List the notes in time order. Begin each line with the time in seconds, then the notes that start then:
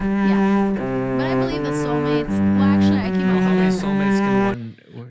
0.00 G3
0.79 C3
1.50 D3
2.27 G2
3.02 F#3
3.82 G3